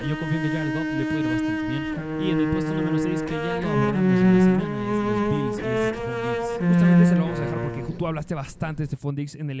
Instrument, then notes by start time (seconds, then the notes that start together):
cello
0.00 D#4
1.96 D#3
3.29 A#3
3.63 G#3
3.94 F#3
4.59 G#3
5.61 A3
5.93 A#3
6.59 F3
7.24 A#2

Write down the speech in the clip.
Y yo confío en que Jared Goff le puede ir bastante bien. Y en el puesto número 6, que ya lo abordamos en la semana, es los Bills y es Stephon Diggs. Justamente se lo vamos a dejar porque tú hablaste bastante de Stephon Diggs en el